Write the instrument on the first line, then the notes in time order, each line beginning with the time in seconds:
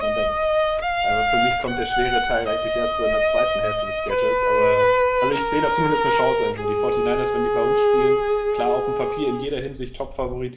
violin
0.00 D#5
0.81 F5
1.67 F#5
2.45 D#5
4.09 B4
5.31 A#4
6.57 G#4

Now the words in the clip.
man denkt. Aber für mich kommt der schwere Teil eigentlich erst so in der zweiten Hälfte des Schedules. Aber also ich sehe da zumindest eine Chance irgendwo. Die 49ers, wenn die bei uns spielen, klar auf dem Papier in jeder Hinsicht Top-Favorit,